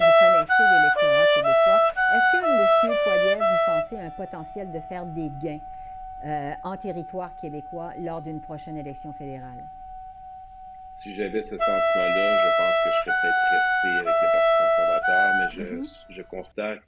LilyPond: \new Staff \with { instrumentName = "clarinet" } { \time 4/4 \tempo 4 = 124 e''4 fis''4 d''4 e''4 | fis''4 e''4 d''4 e''4 | fis''1~ | fis''1~ |
fis''1~ | fis''1 | e''2. fis''4~ | fis''4 e''2 fis''4 | }